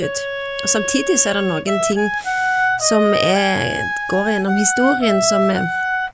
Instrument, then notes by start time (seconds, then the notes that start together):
clarinet
0.01 C#5
1.66 E5
1.94 G#5
2.23 F#5
2.79 D#5
3.34 G#5
4.46 F#5
5.01 E5
5.54 F#5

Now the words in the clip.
ut. Og Samtidig så er det noen ting som er, går gjennom historien som